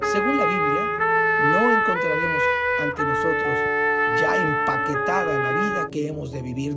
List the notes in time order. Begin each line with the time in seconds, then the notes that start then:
0.01 G#4
0.99 A4
1.94 B4
2.97 A4
4.93 G#4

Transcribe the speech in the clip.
Según la Biblia, no encontraremos ante nosotros ya empaquetada la vida que hemos de vivir.